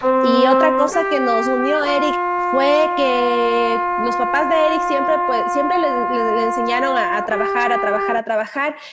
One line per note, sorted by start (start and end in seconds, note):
0.01 0.92 C4
0.92 1.83 G4
1.84 7.29 F4
7.30 8.19 G4